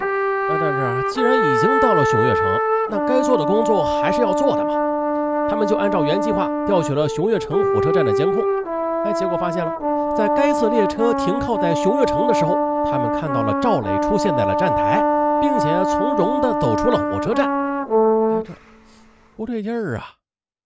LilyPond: \new Staff \with { instrumentName = "trombone" } { \time 4/4 \tempo 4 = 104 g'2 a'2~ | a'4 d'2.~ | d'1 | a'4 g'2 e'4~ |
e'4 d'2 cis'4 | d'2. cis'4 | d'1~ | d'2 cis'4 a4 | }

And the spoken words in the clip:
呃，但是啊，既然已经到了熊岳城，那该做的工作还是要做的嘛。他们就按照原计划调取了熊岳城火车站的监控。哎，结果发现了，在该次列车停靠在熊岳城的时候，他们看到了赵磊出现在了站台，并且从容的走出了火车站。哎，这不对劲儿啊！